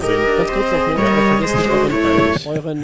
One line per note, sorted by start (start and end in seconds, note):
0.00 0.22 D#4
0.00 0.70 G4
0.00 0.48 A#4
0.00 1.90 D#5
0.24 0.48 D4
0.48 0.95 C4
0.48 0.95 C5
0.71 0.95 G#4
0.95 1.42 G3
0.95 1.43 A#4
0.95 1.41 C#5
1.41 1.89 G#3
1.41 1.68 G#4
1.41 1.89 C5
1.68 1.89 F#4
1.89 2.37 A3
1.89 2.36 E4
1.89 2.37 C#5